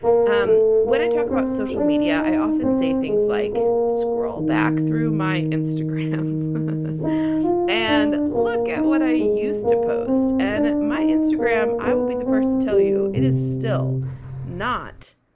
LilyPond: \new Staff \with { instrumentName = "tuba" } { \time 4/4 \tempo 4 = 137 ais4 a4 ais4 c'4 | d'4 dis'4 c'4 gis4 | ais2 dis2~ | dis1 |
dis'4 f'4 d'4 ais4 | dis'4 gis4 ais4 c'4 | d'4 dis'4 ais4 b4 | c'4 g4 c2 | }